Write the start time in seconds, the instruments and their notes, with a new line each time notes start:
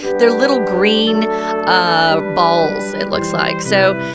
0.00 tuba G3, trombone B3, horn D4, trumpet G4
1.05 tuba F#3, trombone A3, trumpet A4
2.07 tuba G3, trombone G3, trumpet B4
2.58 tuba F#3
3.11 tuba E3, horn G4, trumpet C5
3.64 tuba C3, horn E4, trumpet B4